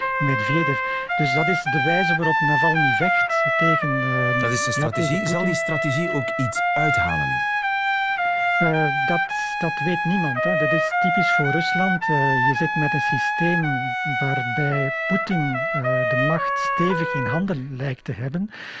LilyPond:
\new Staff \with { instrumentName = "trumpet" } { \time 4/4 \tempo 4 = 110 c''2 f''4 g''4 | a''4 g''8 f''8 e''4 d''4~ | d''4 e''2. | f''4 gis''4 g''4 f''4 |
g''4 gis''2 dis''4 | f''4 fis''4 a''4 gis''4~ | gis''4 fis''2 e''4 | fis''8 e''8 dis''4 cis''4 b'4 | }